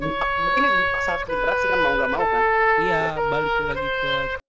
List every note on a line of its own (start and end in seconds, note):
0.00 1.25 C#5
1.28 2.18 B4
2.18 3.11 A4
3.15 3.75 A#4
3.75 4.37 C5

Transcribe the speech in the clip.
Dipak- Berarti ini dipaksa harus berinteraksi kan mau nggak mau kan? Iya, balik lagi ke